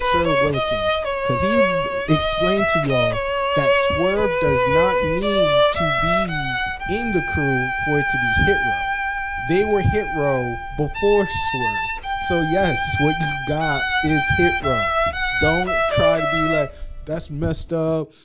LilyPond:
\new Staff \with { instrumentName = "violin" } { \time 4/4 \tempo 4 = 115 b'8 cis''8 dis''4 cis''2 | dis''4 e''8 dis''8 cis''2 | b'2 d''4 e''4 | fis''4 g''2.~ |
g''1~ | g''4 a''2 g''4~ | g''2 fis''4 g''4 | e''4 fis''4 e''8 d''8 e''4 | }